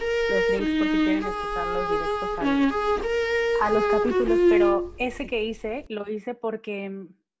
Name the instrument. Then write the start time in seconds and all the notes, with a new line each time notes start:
viola
0.00 A#4
0.59 D#4
1.21 G#4
2.41 C#4
2.70 G#4
3.03 A#4
3.63 G#4
4.10 F#4
4.26 F4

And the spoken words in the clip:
los links por si quieren escucharlos directos al, a los capítulos, pero ese que hice, lo hice porque